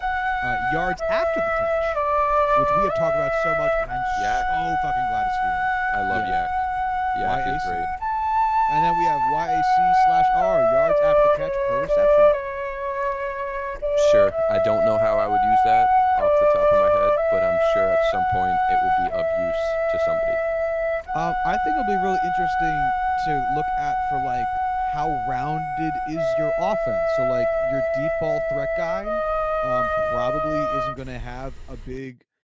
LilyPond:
\new Staff \with { instrumentName = "flute" } { \time 4/4 \tempo 4 = 62 fis''4 e''4 d''4 e''4 | fis''1~ | fis''16 a''4. fis''4 e''8 d''8 cis''16~ | cis''16 d''8 cis''4. d''8 e''4 fis''16~ |
fis''8. d''4 e''4 fis''4 e''16~ | e''4.~ e''16 fis''2~ fis''16~ | fis''2. e''4~ | e''2 dis''2 | }